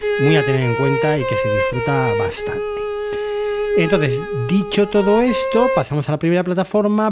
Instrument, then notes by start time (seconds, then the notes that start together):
violin
0.01 G#4
0.60 A#4
1.19 C5
1.72 A#4
2.36 G#4
4.94 A#4
5.26 C5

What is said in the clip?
muy a tener en cuenta y que se disfruta bastante. Entonces, dicho todo esto, pasamos a la primera plataforma.